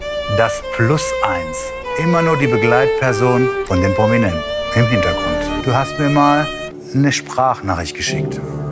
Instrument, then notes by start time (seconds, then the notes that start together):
violin
0.01 D5
0.62 C5
1.83 B4
2.41 A4
3.05 G4
3.69 C5
4.28 D5
5.47 D#5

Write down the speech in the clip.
das Plus eins. Immer nur die Begleitperson von den Prominenten im Hintergrund. Du hast mir mal eine Sprachnachricht geschickt.